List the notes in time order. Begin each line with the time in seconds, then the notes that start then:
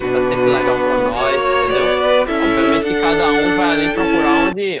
0.00 B2 D4 F#4 B4
0.59 B3
1.13 A#3 F#4 C#5
1.70 B3 D5
1.98 B4
2.27 C#4 E4 A4 E5
2.82 D4 F#5
3.69 G5
3.94 C#4 E4 A5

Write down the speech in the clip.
que estar sempre legal para nós, entendeu? Obviamente que cada um vai ali procurar onde,